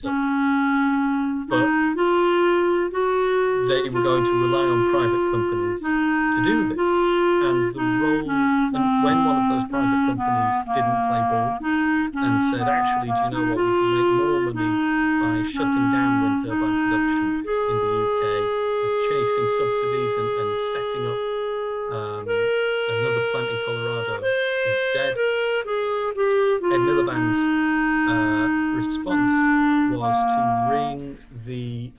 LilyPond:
\new Staff \with { instrumentName = "clarinet" } { \time 4/4 \tempo 4 = 62 cis'4. dis'8 f'4 fis'4 | f'2 dis'4 f'4 | dis'8 cis'8 c'4 cis'8 b8 ais4 | dis'8 cis'8 b8 ais16 dis'16 f'4 dis'4 |
cis'4 dis'4 gis'2~ | gis'2. ais'4~ | ais'4 c''4 ais'8 gis'8 g'8 f'8 | dis'2 d'4 ais4 | }